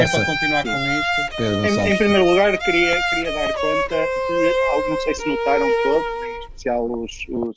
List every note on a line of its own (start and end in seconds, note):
0.00 0.65 G5
0.65 1.29 F5
1.30 2.60 D#5
2.60 3.24 F5
3.24 3.56 D#5
3.56 3.88 C#5
3.89 5.18 C5
5.18 6.47 A#4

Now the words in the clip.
é para continuar Sim. com isto. Em, em, primeiro lugar, queria, queria dar conta de algo, não sei se notaram todos, em especial os, os